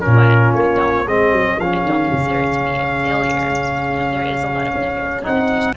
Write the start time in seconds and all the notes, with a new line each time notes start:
0.00 A#2 C#4 F4 A#4
0.53 A#3 C#5
1.06 G#3 C4 G#4 D#5
1.31 F#3
1.59 F3 C#4 F5
1.84 D#3
2.12 C#3
4.73 C#4
5.22 C4 D#4 F#5